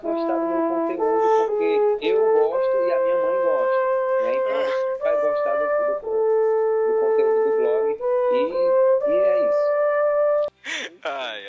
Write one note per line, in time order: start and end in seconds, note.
0.03 0.97 E4
0.97 1.47 A4
1.47 1.97 G#4
2.01 2.50 A4
2.50 5.00 C5
5.00 6.00 D5
6.02 8.00 A4
8.00 8.50 B4
8.50 9.00 C5
9.00 10.48 D5